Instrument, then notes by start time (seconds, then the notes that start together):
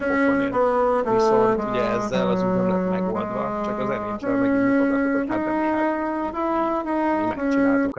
bassoon
0.00 C#4
0.51 B3
1.04 A3
1.56 G#3
2.12 F#3
3.13 G#3
4.21 C#4
5.28 D#4
6.33 E4
6.84 D#4
7.36 C#4